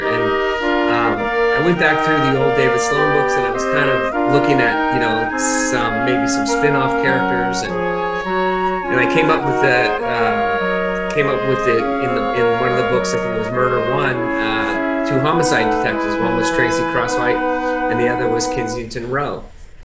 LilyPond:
<<
  \new Staff \with { instrumentName = "flute" } { \time 4/4 \tempo 4 = 102 dis''4 f''2 g''4 | f''4 g''4 dis''4 f''4 | g''4 gis''4 f''2 | fis''4 gis''4 ais''4 gis''4 |
fis''4 f''4 dis''2 | f''2 dis''2 | cis''4 e''4 fis''4 gis''4~ | gis''4 fis''2. | }
  \new Staff \with { instrumentName = "oboe" } { \time 4/4 ais'2 d''4 dis''4 | d''2 c''4 ais'4~ | ais'4 gis'2 ais'4~ | ais'4 cis''2~ cis''8 b'8 |
ais'8 c''8 cis''2 c''4 | cis''2. c''4 | gis'2 b'2~ | b'1 | }
  \new Staff \with { instrumentName = "clarinet" } { \time 4/4 g'4 f'4 ais'2~ | ais'4 g'2 f'4 | dis'2 cis'2~ | cis'4 gis'4 fis'4 f'4 |
fis'8 gis'8 ais'2 gis'4~ | gis'4 ais'2 gis'8 fis'8 | e'2 dis'4 e'4~ | e'4 dis'2. | }
  \new Staff \with { instrumentName = "bassoon" } { \time 4/4 dis'4 d'4 ais4 dis'4 | ais4 b4 c'4 d'4 | dis'4 c'4 cis'4 ais4 | fis4 f4 fis4 cis'4 |
dis'4 ais8 gis8 fis4 gis4 | cis'8 c'8 ais8 gis8 fis4 gis4 | cis4 cis'4 b8 a8 gis8 fis8 | e4 b2. | }
>>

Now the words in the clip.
And um, I went back through the old David Sloane books and I was kind of looking at, you know, some maybe some spin-off characters and and I came up with the um, came up with the in the in one of the books, I think it was Murder One, uh, two homicide detectives. One was Tracy Crosswhite and the other was Kinsington Rowe.